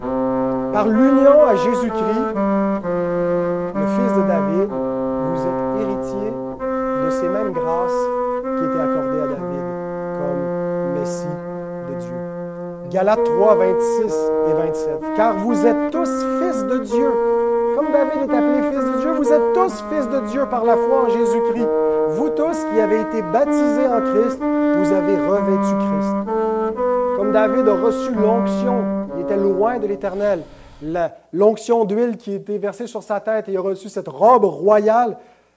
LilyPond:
\new Staff \with { instrumentName = "bassoon" } { \time 4/4 \tempo 4 = 64 c4 c'8 b8 a8 g8 f4 | g4 c2 c'4 | b4 c'4 f2~ | f2 ais4 dis4 |
dis'8 d'8 c'4 ais4 dis'8 d'8 | c'8 ais8 gis4 ais4 dis4 | dis'4 d'8 c'8 d'4 g4 | a8 b8 c'4 g4 cis4 | }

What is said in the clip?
Par l'union à Jésus-Christ, le Fils de David, vous êtes héritier de ces mêmes grâces qui était accordé à David comme Messie de Dieu. Galates 3, 26 et 27. Car vous êtes tous fils de Dieu. Comme David est appelé fils de Dieu, vous êtes tous fils de Dieu par la foi en Jésus-Christ. Vous tous qui avez été baptisés en Christ, vous avez revêtu Christ. Comme David a reçu l'onction, il était loin de l'Éternel, l'onction d'huile qui était versée sur sa tête et a reçu cette robe royale,